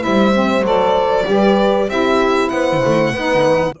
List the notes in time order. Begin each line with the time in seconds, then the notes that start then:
0.00 G3 E4 C5 E5
0.33 C4
0.62 F#3 A4 D5
1.25 G3 G4 B4
1.88 C4 E4 G4 E5
2.49 B3 C5 F#5
2.85 A3
3.12 B3 D#4 B4